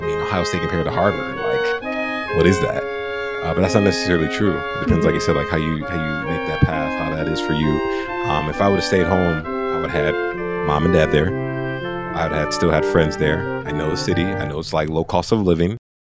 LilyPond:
<<
  \new Staff \with { instrumentName = "oboe" } { \time 4/4 \tempo 4 = 132 dis''2 f''4 fis''4 | gis''4. fis''8 f''2 | gis''4~ gis''16 fis''8 f''4 dis''4~ dis''16~ | dis''8. f''4 g''4 gis''4 ais''16~ |
ais''4.~ ais''16 a''4 g''4 f''16~ | f''8. e''4 f''4 d''4~ d''16~ | d''8. c''2~ c''16 d''4 | ais'8 a'8 ais'4 a'4 g'4 | }
  \new Staff \with { instrumentName = "trumpet" } { \time 4/4 c''2 cis''2 | dis''4 c''4 cis''2 | dis''4.~ dis''16 cis''4 c''4~ c''16~ | c''8. cis''2 c''4 ais'16~ |
ais'8. c''2 d''4~ d''16~ | d''8. c''2. b'16~ | b'8. g'4~ g'16 a'2 | g'2 fis'4 d'4 | }
  \new Staff \with { instrumentName = "horn" } { \time 4/4 gis'2. ais'4 | dis'4 gis'2.~ | gis'1~ | gis'4.~ gis'16 ais'4 dis'4 f'16~ |
f'8. g'4 f'4 d'4~ d'16~ | d'8. g'4 f'4 a'4 g'16~ | g'16 f'8 e'4~ e'16 f'8 e'8 d'4~ | d'4 dis'8 c'8 a8 ais16 c'16 ais4 | }
  \new Staff \with { instrumentName = "tuba" } { \time 4/4 gis2 cis'8 c'8 ais4 | c'4 gis4 cis'2 | c'4.~ c'16 cis'4 gis4~ gis16~ | gis8. cis'4 c'8 ais8 c'4 d'16~ |
d'8. e'4 f'4 b4~ b16~ | b8. c'4 a4 f4 g16~ | g8. c4~ c16 f4 fis4 | g4 c4 d4 g,4 | }
>>